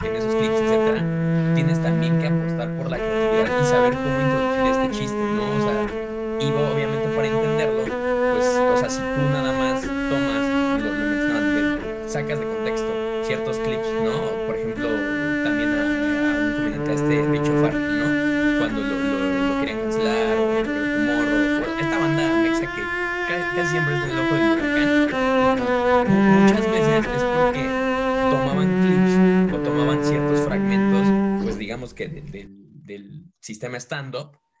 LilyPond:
\new Staff \with { instrumentName = "cello" } { \time 4/4 \tempo 4 = 61 a4 e2 a8 b8 | c'4 gis4 a2 | b4 c'4 cis'4 d'4 | a2. d'4~ |
d'4 d4 d'4 cis'4 | a4 d'4 e'4 f'4~ | f'8 e'8 d'8 c'8 b8 g8 a8 b8 | c'4 fis4 d4 g4 | }